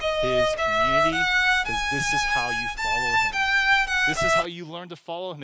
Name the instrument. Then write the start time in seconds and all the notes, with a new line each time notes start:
violin
0.00 D#5
0.58 E5
1.12 F#5
1.65 G#5
2.76 A5
3.32 G5
3.86 F#5
4.16 E5